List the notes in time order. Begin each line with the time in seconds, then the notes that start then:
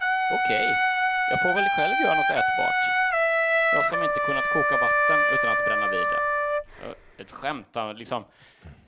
0.00 F#5
1.56 G5
2.35 F#5
3.12 E5
3.92 D5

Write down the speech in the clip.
Okej, okay. jag får väl själv göra något ätbart. Jag som inte kunnat koka vatten utan att bränna vid det. Ett skämt, han liksom